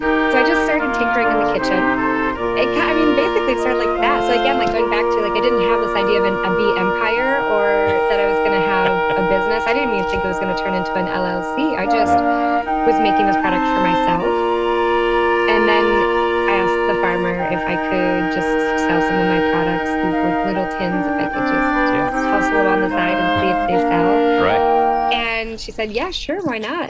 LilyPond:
<<
  \new Staff \with { instrumentName = "flute" } { \time 4/4 \tempo 4 = 76 ais'2 c''4 d''4~ | d''8 dis''8 f''4 d''2~ | d''4 g''2.~ | g''2. f''4 |
g''4 a''4 ais''2~ | ais''2 g''2~ | g''4. f''8 g''2~ | g''4 f''2 g''4 | }
  \new Staff \with { instrumentName = "oboe" } { \time 4/4 g'4 f'4 g'8 a'8 ais'4~ | ais'4 c''4 ais'2~ | ais'1~ | ais'1~ |
ais'4 c''4 d''2~ | d''2 ais'2~ | ais'2. d''4 | g'4 c''4 ais'2 | }
  \new Staff \with { instrumentName = "clarinet" } { \time 4/4 dis'4 ais4 dis'4 f'4~ | f'1~ | f'4 dis'2.~ | dis'2. ais4 |
dis'2 f'2~ | f'2 dis'2~ | dis'2. d'4 | dis'2 d'4 ais4 | }
  \new Staff \with { instrumentName = "bassoon" } { \time 4/4 dis4. d8 c4 ais,4 | ais4 a4 ais2~ | ais4 dis2.~ | dis4 dis'2 d'4 |
dis'4 c'4 ais2~ | ais2 dis'4 dis4~ | dis4 dis'4. d'8 c'8 b8 | c'8 ais8 gis4 ais4 dis4 | }
>>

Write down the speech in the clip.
So I just started tinkering in the kitchen. It, I mean, basically, it started like that. So again, like going back to like I didn't have this idea of an, a bee empire or that I was going to have a business. I didn't even think it was going to turn into an LLC. I just Yeah. was making this product for myself. And then I asked the farmer if I could just sell some of my products, these like little tins, if I could just Yeah. hustle them on the side and see if they sell. Right. And she said, Yeah, sure, why not?